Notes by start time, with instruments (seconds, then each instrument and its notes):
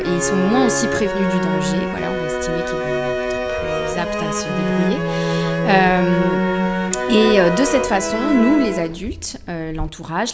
0.00 cello C#3 F4, violin G#4 C#5
1.02 cello F#3 F#4, violin A#4
1.97 cello B3, violin B4 D#5
3.46 cello A#3
3.94 cello G#3 G#4
4.48 cello F#3
4.93 cello E3, violin C#5
5.91 cello F#3 F#4, violin A#4
6.91 cello B3, violin B4 D#5
7.39 cello A#3
7.89 cello G#3 E4, violin E5